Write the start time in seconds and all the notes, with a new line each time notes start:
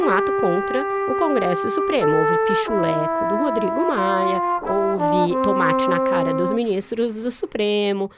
0.00 G4
2.00 A4
2.66 E4
3.95 F4
4.65 E4
4.98 D4
5.29 C4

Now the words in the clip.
um ato contra o Congresso Supremo. Houve pichuleco do Rodrigo Maia, houve tomate na cara dos ministros do Supremo,